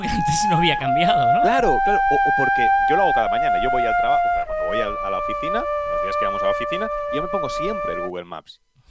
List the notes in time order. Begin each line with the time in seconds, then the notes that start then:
0.00 G#5
0.81 F5
1.61 G5
3.23 F5
4.46 D#5
4.85 D5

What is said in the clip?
Que antes no había cambiado, ¿no? Claro, claro. O, porque yo lo hago cada mañana. Yo voy al trabajo, o sea, cuando voy a, la oficina, los días que vamos a la oficina, yo me pongo siempre el Google Maps.